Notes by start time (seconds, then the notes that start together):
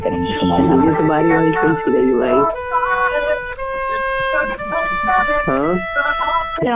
0.00 A4
2.53 B4
3.57 C5
4.57 D5
5.62 E5